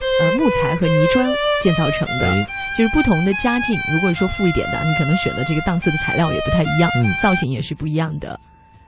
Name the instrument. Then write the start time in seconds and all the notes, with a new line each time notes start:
violin
0.01 C5
0.38 B4
0.83 C5
1.24 D5
1.63 D#5
2.06 F5
2.47 G5
3.31 G#5
3.72 G5
4.14 F5
5.81 G5
6.21 D#5
6.64 F5
7.03 G5